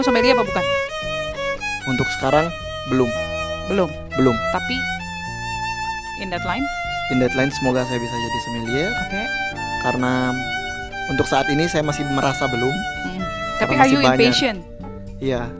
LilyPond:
\new Staff \with { instrumentName = "violin" } { \time 4/4 \tempo 4 = 132 b'4 cis''4 dis''4 cis''8 gis''8 | fis''4 e''8 dis''2~ dis''8~ | dis''4 e''4 fis''4 a''4~ | a''2 f''2 |
g''8 a''8 ais''2 fis''4 | g''4 a''4 fis''2 | g''2 fis''2~ | fis''4 e''2 fis''4 | }